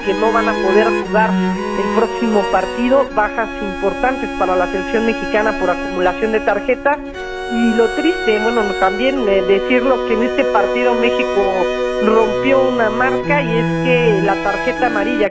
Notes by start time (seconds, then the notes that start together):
0.00 G#3 D#4 B4 G#5
0.54 F4
1.04 F#3 F#4 A#4 A#5
1.55 G#3 B4
2.05 A#3 C#5
2.58 B3
3.07 C#4 F4 G#5
7.13 A#3 F#4 F#5
9.15 B3 B4 D#5
12.26 B2
13.22 E3 E4 G#5
14.26 E4
14.77 D4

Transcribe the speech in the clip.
que no van a poder jugar el próximo partido, bajas importantes para la selección mexicana por acumulación de tarjetas. Y lo triste, bueno, también eh, decirlo que en este partido México rompió una marca y es que la tarjeta amarilla